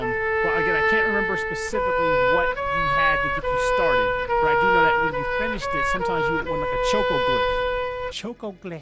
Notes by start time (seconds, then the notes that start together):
0.00 A4
1.73 B4
2.55 C#5
3.42 B4
4.28 A#4
5.12 B4
5.60 C#5
5.99 A#4
6.45 B4